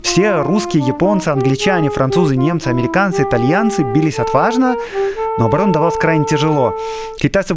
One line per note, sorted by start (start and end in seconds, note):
0.00 0.75 F4
0.75 0.99 D4
0.99 1.25 D#4
1.31 1.56 G4
1.56 2.05 G#4
2.05 2.31 G4
2.32 2.58 F4
2.59 3.08 E4
3.08 4.10 G4
4.11 4.62 A4
4.62 4.88 A#4
4.90 5.14 G4
5.14 7.18 A4